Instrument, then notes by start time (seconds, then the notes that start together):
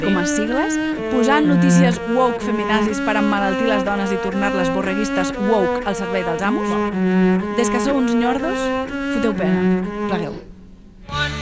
cello
0.00 D4
0.47 D#4
0.96 A3
1.44 F3
1.94 A#3
2.40 G#3
2.89 C#4
3.37 C4
3.87 A#3
4.32 C4
4.86 C#4
5.34 B3
5.82 A#3
6.44 G#3
6.92 F#3
7.40 G#3
7.90 A#3
8.39 C4
8.88 C#4
9.35 F#3
9.83 G#3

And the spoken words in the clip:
dir. com a sigles, posant notícies woke feminazis per emmalaltir les dones i tornar-les borreguistes woke al servei dels amos? Uau. Des que sou uns nyordos, foteu pena. Plegueu. One